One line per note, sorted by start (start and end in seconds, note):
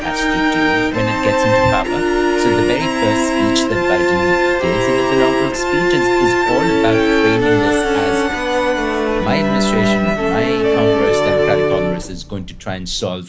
0.00 0.92 D#4
0.00 1.85 D#4
0.00 0.92 A#4
0.00 0.93 G5
0.92 1.85 C4
0.92 1.84 C5
0.92 1.84 A5
1.84 2.79 D4
1.84 2.76 F4
1.84 2.78 A#4
1.84 3.68 A#5
2.76 3.68 C4
2.76 3.70 E4
2.76 6.47 C5
3.70 4.60 F4
3.70 4.59 F4
3.70 4.62 A5
4.59 5.52 E4
4.59 5.51 G4
4.59 5.53 A#5
5.53 6.47 F4
5.53 6.91 A5
6.47 7.39 C#4
6.47 7.39 E4
6.47 8.31 A4
6.91 7.37 G5
7.39 7.83 D4
7.39 10.17 D4
7.39 9.26 F#5
7.83 8.29 C#4
8.32 8.76 B3
8.32 10.16 B4
8.76 9.22 A3
9.25 10.15 G3
9.25 10.64 E5
10.15 11.08 A3
10.15 11.07 C#4
10.15 12.00 A4
10.64 12.02 D5
11.07 12.00 D3
11.07 11.99 F#4